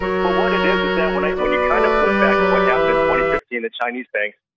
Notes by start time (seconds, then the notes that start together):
0.00 F#3 F#4 A#4 C#5
1.36 B3 B4 D5
1.70 A3
2.01 G3 G4
2.37 F#3
2.72 E3 E5